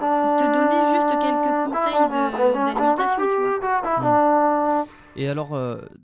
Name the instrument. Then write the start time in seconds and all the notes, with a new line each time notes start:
trombone
0.00 D4
1.73 E4
1.92 D4
2.10 C#4
2.37 B3
2.53 C#4
2.78 D4
2.97 F#4
3.18 G4
3.61 F#4
3.84 E4
4.02 D4